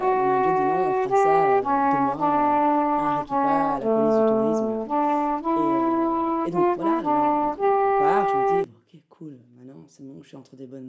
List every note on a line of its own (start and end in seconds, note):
0.00 1.08 F#4
1.08 1.61 G4
1.61 2.15 C#4
2.17 3.25 D4
3.26 3.78 C#4
3.78 4.86 A3
4.86 5.41 D4
5.41 6.49 E4
6.49 6.76 F4
6.77 7.01 E4
7.01 7.55 D4
7.57 8.64 G4